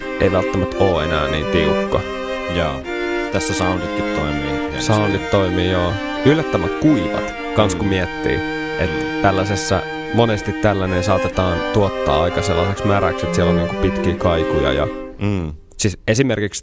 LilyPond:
<<
  \new Staff \with { instrumentName = "violin" } { \time 4/4 \tempo 4 = 127 c''4. d''8 dis''4 d''4 | dis''2 f''4 g''4 | f''2 g''4 f''8 g''8~ | g''2~ g''8 f''4.~ |
f''8 g''2.~ g''8~ | g''2. gis''4 | g''4 dis''4 f''4 dis''8 d''8~ | d''2 c''2 | }
  \new Staff \with { instrumentName = "violin" } { \time 4/4 g'2 c''4 b'4 | c''2 ais'2 | c''4 ais'2.~ | ais'8 d''4 g'4 c''4 ais'8~ |
ais'1~ | ais'2. c''4 | d''4 c''4 d''4 c''4~ | c''4 b'4 g'2 | }
  \new Staff \with { instrumentName = "viola" } { \time 4/4 dis'4. f'8 g'2~ | g'2 f'4 dis'8 d'8 | dis'4 d'4 dis'2~ | dis'8 d'4 dis'2 d'8~ |
d'8 dis'2.~ dis'8~ | dis'1 | d'4 g'4 gis'4 g'4 | gis'4 g'8 f'8 dis'2 | }
  \new Staff \with { instrumentName = "cello" } { \time 4/4 c'2 c4 g4 | c'2 d'4 dis'4 | gis4 ais4 dis4 dis'4 | d'8 c'8 b8 c'8 ais8 gis4 ais8~ |
ais8 dis2.~ dis8~ | dis2 dis'4 c'4 | b4 c'4. b8 c'4 | f4 g4 c'2 | }
>>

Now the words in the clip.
ei välttämättä ole enää niin tiukka. Joo. Tässä sounditkin toimii hienosti. Soundit toimii joo. Yllättävän kuivat, kans kun Mm. miettii. Että Mm. tällaisessa, monesti tällainen saatetaan tuottaa aika sellaiseksi märäksi, että siellä on niin kuin pitkiä kaikuja ja Mm. siis esimerkiksi